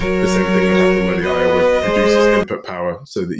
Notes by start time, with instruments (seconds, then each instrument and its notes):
0.00 cello F#3, viola F#4, violin A#4 C#5
1.21 cello B3, violin B4 D#5
1.82 cello G#3, viola G#4, violin C5